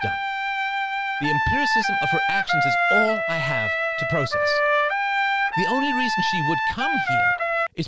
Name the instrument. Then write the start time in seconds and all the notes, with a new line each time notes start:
trumpet
0.00 G5
1.23 A5
1.83 G5
2.48 F5
3.07 E5
4.31 D5
4.89 G5
5.52 A5
6.78 G5
7.06 F5
7.39 E5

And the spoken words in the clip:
done. The empiricism of her actions is all I have to process. The only reason she would come here is